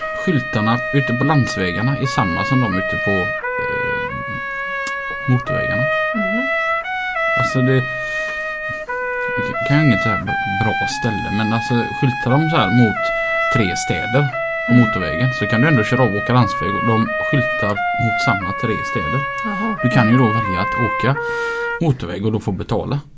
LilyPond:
\new Staff \with { instrumentName = "trumpet" } { \time 4/4 \tempo 4 = 88 dis''2. cis''4 | dis''4 b'4 cis''2 | dis''4 e''4 fis''8 e''8 dis''4~ | dis''4 b'4 e''4 g''4 |
gis''2 fis''4 e''4 | fis''4 e''4 dis''2 | cis''4 dis''4 f''4 cis''4~ | cis''4 dis''8 cis''8 c''4 ais'4 | }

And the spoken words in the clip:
skyltarna ute på landsvägarna är samma som de ute på eh, motorvägarna. Mhm. Alltså det kan- ju inget så här br- bra ställe men alltså skyltar de så här mot tre städer på Mm. motorvägen så kan du ändå köra av och åka landsväg och de skyltar mot samma tre städer. Jaha. Du kan ju då välja att åka motorväg och då få betala.